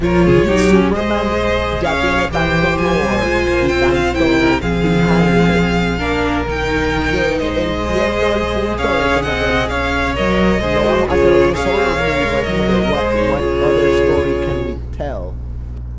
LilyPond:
<<
  \new Staff \with { instrumentName = "violin" } { \time 4/4 \tempo 4 = 130 cis''2 dis''2 | f''4 g''4 gis''2 | g''8 f''8 g''4 f''2~ | f''2 g''2 |
dis''2. f''4 | fis''4 f''4 dis''2 | cis''4 f''2 dis''4~ | dis''8 cis''2.~ cis''8 | }
  \new Staff \with { instrumentName = "violin" } { \time 4/4 ais'8 gis'8 g'4 c''2 | cis''4 c''2.~ | c''4. ais'8 gis'2~ | gis'4 ais'2. |
c''2. cis''4 | dis''4 cis''2 c''4 | gis'4 cis''2~ cis''8 c''16 ais'16 | c''4 gis'2. | }
  \new Staff \with { instrumentName = "viola" } { \time 4/4 f'4 dis'8 cis'8 gis'2~ | gis'4 g'2 f'4~ | f'4 e'4 c'2~ | c'4 d'4 dis'2~ |
dis'4 gis'2.~ | gis'2 ais'4 gis'8 fis'8 | f'4 gis'4 ais'2 | gis'8 dis'8 f'2. | }
  \new Staff \with { instrumentName = "cello" } { \time 4/4 f4 fis4 gis2 | cis'4 e4 f8 g8 gis8 ais8 | c'4 c4 f2~ | f4 ais4 dis2 |
gis2. cis'4 | c'4 cis'4 fis4 gis4 | cis4 cis'8 c'8 ais8 gis8 fis4 | gis4 cis2. | }
>>